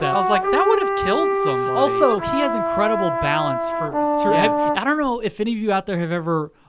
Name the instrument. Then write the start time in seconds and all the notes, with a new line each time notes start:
trombone
0.00 F#4
0.43 G4
2.17 E4
3.91 D4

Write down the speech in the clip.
steps. I was like, that would have killed somebody. Also, he has incredible balance for. for Yeah. I don't know if any of you out there have ever